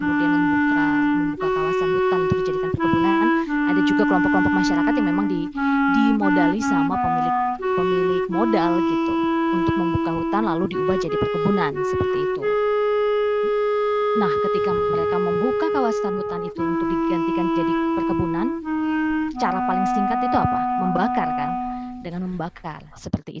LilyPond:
\new Staff \with { instrumentName = "clarinet" } { \time 4/4 \tempo 4 = 87 d'2 fis'2 | e'4 d'2. | cis'4 d'8 cis'8 b4 fis'4 | e'2.~ e'8 fis'8 |
gis'4 fis'4 gis'2~ | gis'1 | e'2. dis'4 | b1 | }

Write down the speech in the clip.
kemudian membuka membuka kawasan hutan untuk dijadikan perkebunan. Ada juga kelompok-kelompok masyarakat yang memang di dimodali sama pemilik pemilik modal gitu untuk membuka hutan lalu diubah jadi perkebunan seperti itu. Nah ketika mereka membuka kawasan hutan itu untuk digantikan jadi perkebunan cara paling singkat itu apa membakar kan dengan membakar seperti